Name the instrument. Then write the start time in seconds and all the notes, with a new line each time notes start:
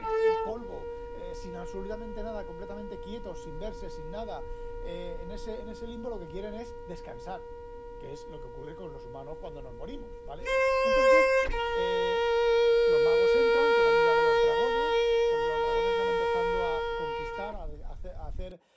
violin
0.00 A4
0.50 A#4
10.45 C5
11.51 A#4